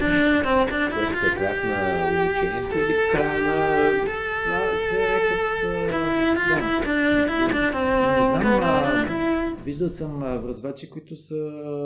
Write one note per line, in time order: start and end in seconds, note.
0.00 0.44 D4
0.44 0.67 C4
0.70 0.90 D4
0.90 1.13 E4
1.13 1.36 F4
1.36 2.70 G4
2.70 3.16 A4
3.18 4.06 G4
4.06 5.88 A4
5.92 6.36 E4
6.36 6.58 F4
6.59 6.82 E4
6.85 7.27 D4
7.27 7.50 E4
7.52 7.72 D4
7.72 8.40 C4
8.43 8.62 B3
8.62 8.84 C4
8.84 9.07 D4
9.08 9.53 E4